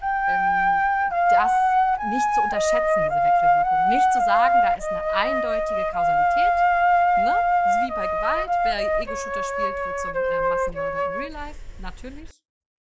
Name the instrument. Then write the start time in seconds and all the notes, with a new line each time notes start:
flute
0.00 G5
1.11 F5
1.39 F#5
1.97 G#5
2.52 D#5
3.09 F5
3.63 F#5
4.19 F5
4.79 D#5
5.92 F5
7.88 D#5
8.46 F5
8.75 D#5
9.06 C#5
10.13 C5
10.74 C#5